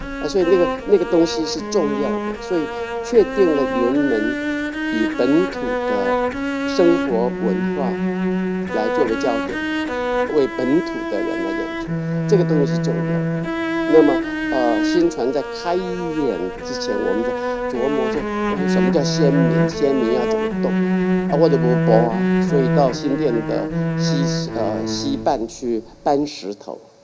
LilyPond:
\new Staff \with { instrumentName = "cello" } { \time 4/4 \tempo 4 = 76 cis'8 c'8 ais4 gis4 ais4 | c'4 d'4 dis'8 cis'8 b4 | cis'4 fis2 b8 cis'8 | dis'8 b8 e'2 e4~ |
e4 e'4 dis'4 ais4~ | ais4 b4. a8 gis8 fis8 | e4 a4 fis4 e4 | fis8 e8 dis4 e4 a,4 | }